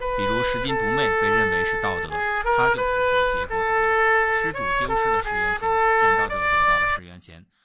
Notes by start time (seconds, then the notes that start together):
0.00 B4
0.67 A4
2.10 G#4
2.45 A#4
2.76 B4
3.49 A4
4.53 C#5
4.88 A4
5.24 G#4
5.61 A4
6.29 D5